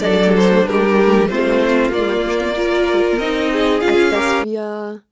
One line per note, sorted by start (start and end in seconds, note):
0.00 0.65 F#3
0.00 1.27 D4
0.00 0.66 A4
0.00 0.32 D5
0.36 0.67 C5
0.65 1.29 G3
0.65 1.29 G4
0.65 1.28 A#4
1.28 1.90 A3
1.28 1.91 C4
1.28 2.56 F4
1.28 1.91 C5
1.90 3.16 A#3
1.90 2.54 A#3
1.90 3.18 D5
2.56 3.19 F4
2.56 3.51 A#4
3.18 3.82 C4
3.18 3.80 D#4
3.18 3.80 D#5
3.52 4.13 G#4
3.80 4.44 C#4
3.80 4.12 F4
3.80 4.43 F5
4.13 4.44 G4
4.13 4.44 A#4